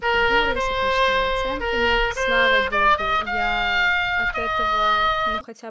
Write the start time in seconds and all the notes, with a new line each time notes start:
0.02 A#4
0.55 C5
1.59 A#4
2.16 C5
2.71 D5
2.97 D#5
3.26 F5
4.33 D#5